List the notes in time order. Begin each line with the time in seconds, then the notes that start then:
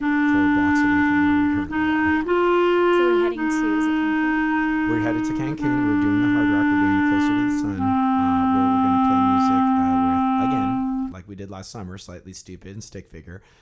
0.00 D4
1.68 D#4
2.24 F4
3.33 D#4
5.59 D4
7.75 C4